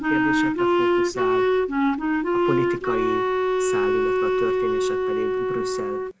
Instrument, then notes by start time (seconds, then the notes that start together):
clarinet
0.00 D#4
0.55 F4
1.14 F#4
1.68 C#4
1.97 D#4
2.22 F4
2.81 F#4